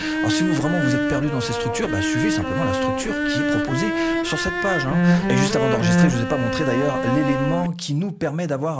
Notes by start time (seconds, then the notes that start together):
0.00 D#4
0.61 D4
1.23 A#3
1.85 D#4
2.42 C4
3.07 D4
3.67 E4
4.25 F4
4.90 F3
5.21 G3
5.49 A3
5.80 F3
6.10 C4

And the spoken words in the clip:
Alors si vous vraiment vous êtes perdu dans ces structures, bah, suivez simplement la structure qui est proposée sur cette page. Hein. Et juste avant d'enregistrer, je vous ai pas montré d'ailleurs l'élément qui nous permet d'avoir